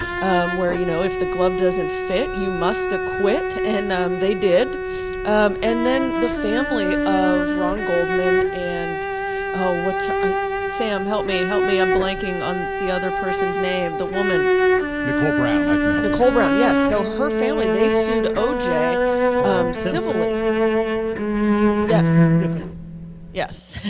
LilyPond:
\new Staff \with { instrumentName = "cello" } { \time 4/4 \tempo 4 = 85 f'4 fis'2.~ | fis'1 | e'4 d'2 fis'4 | g'1 |
fis'4 g'2. | fis'4 d'2 cis'4 | a2 b2 | a2 gis4 e4 | }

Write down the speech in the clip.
um, where, you know, if the glove doesn't fit, you must acquit. And um, they did. Um, and then the family of Ron Goldman and, oh, what's her, I, Sam, help me, help me. I'm blanking on the other person's name. The woman, Nicole Brown, I can help. you Nicole Brown. Yes. So her family, they sued OJ um, Simpson. civilly. Yes. yes.